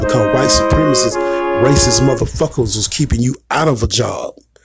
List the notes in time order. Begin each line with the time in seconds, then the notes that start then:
0.00 G#3 D#4 C5 D#5
0.55 E4
0.80 F#4
1.10 C#3 F4 G#4 C#5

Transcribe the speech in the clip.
Because white supremacists, racist motherfuckers was keeping you out of a job.